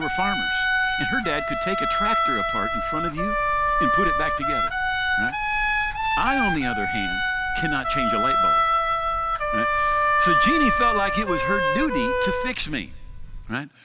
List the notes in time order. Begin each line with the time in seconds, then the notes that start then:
0.00 F#5
1.23 E5
3.16 D5
4.41 E5
4.70 F#5
5.32 G#5
5.94 A5
6.25 G5
6.60 F#5
7.84 E5
9.39 D5
11.25 C5
11.89 B4